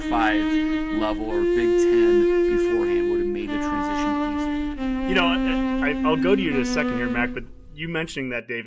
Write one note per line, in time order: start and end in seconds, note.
0.00 1.29 D#4
1.29 3.46 F4
3.46 4.76 D4
4.76 6.49 C4
6.49 7.36 B3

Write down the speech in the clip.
five level or Big Ten beforehand would have made the transition easier. You know, I, will go to you in a second here, Mac, but you mentioning that, Dave,